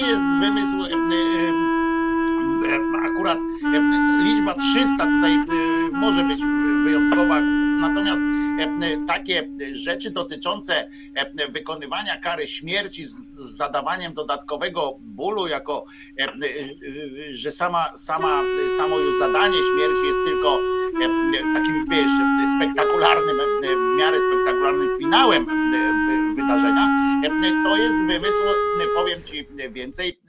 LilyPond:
\new Staff \with { instrumentName = "clarinet" } { \time 4/4 \tempo 4 = 66 cis'4 e'2. | d'4 cis'8 d'8 e'8 cis'8 d'4~ | d'2 cis'2~ | cis'1~ |
cis'1 | fis'2. e'8 dis'8 | cis'4 gis'4 fis'4. e'8 | dis'4 cis'4 dis'4 gis'4 | }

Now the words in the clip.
jest wymysł. E, Akurat e, liczba 300 tutaj e, może być wy- wyjątkowa, natomiast takie rzeczy dotyczące wykonywania kary śmierci z zadawaniem dodatkowego bólu, jako że sama, sama, samo już zadanie śmierci jest tylko takim, wiesz, spektakularnym, w miarę spektakularnym finałem wy- wydarzenia, to jest wymysł, powiem ci więcej,